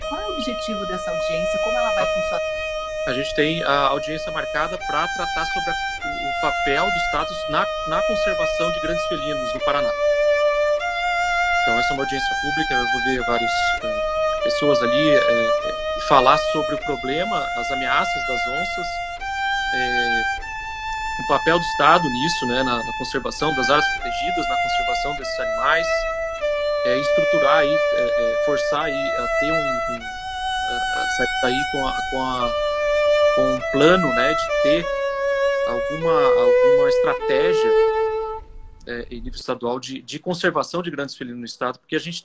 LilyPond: \new Staff \with { instrumentName = "violin" } { \time 4/4 \tempo 4 = 50 dis''1 | g''4 f''4 dis''2 | d''4 f''4 g''4 f''8 dis''8 | d''4 dis''4 f''2 |
g''4 a''2~ a''8 g''8 | f''4 e''4 d''2 | e''4 fis''2 d''4 | e''8. d''16 cis''4 b'4 a'4 | }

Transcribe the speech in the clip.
Qual é o objetivo dessa audiência? Como ela vai funcionar? A gente tem a audiência marcada para tratar sobre a o, o papel do status na, na conservação de grandes felinos no Paraná. Então, essa é uma audiência pública, eu vou ver várias é, pessoas ali é, é, e falar sobre o problema, as ameaças das onças, o papel do Estado nisso, né, na, na, conservação das áreas protegidas, na conservação desses animais, estruturar aí, forçar aí a ter um, um a sair daí com, a, com, a, com um plano né, de ter alguma, alguma estratégia é, em nível estadual de, de conservação de grandes felinos no estado, porque a gente